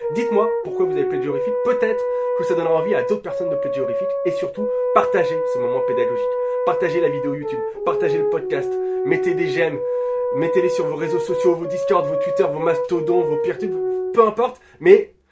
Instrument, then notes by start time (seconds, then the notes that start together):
horn
0.00 A#4
0.64 F#4
1.27 B4
3.26 C#5
4.55 B4
7.42 A4
7.75 G#4
8.38 F#4
9.69 B4
10.97 A#4
11.27 B4
11.62 C#5
12.57 B4
12.91 A#4
13.55 F#4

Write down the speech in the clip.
Dites-moi pourquoi vous avez pledgé Horrific. Peut-être que ça donnera envie à d'autres personnes de pledger Horrific. Et surtout, partagez ce moment pédagogique. Partagez la vidéo YouTube, partagez le podcast, mettez des j'aime, mettez-les sur vos réseaux sociaux, vos Discord, vos Twitter, vos Mastodons, vos Peertube, peu importe. Mais